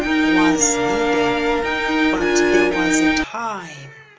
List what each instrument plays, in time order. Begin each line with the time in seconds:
0.00 viola D#4, cello D#4, violin A#4 G5
0.55 cello A#3, viola D4, violin F5
1.63 cello D#4, viola D#4, violin G5
2.18 cello D4, viola F4, violin G#5
2.70 viola D#4, cello D#4, violin G5